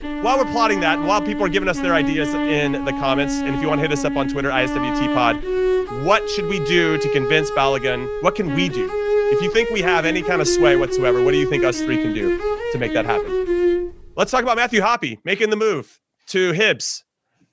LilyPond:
\new Staff \with { instrumentName = "viola" } { \time 4/4 \tempo 4 = 138 d'1 | cis'4 d'4 cis'2~ | cis'2~ cis'8 d'4.~ | d'8 fis'4 gis'2~ gis'8~ |
gis'2.~ gis'8 cis'8 | fis'8 gis'4. ais'8 fis'8 dis'8 gis'16 fis'16 | f'4 fis'4. f'8 dis'4 | f'8 gis'8 ais'8 dis'8 gis'8 fis'8 f'4 | }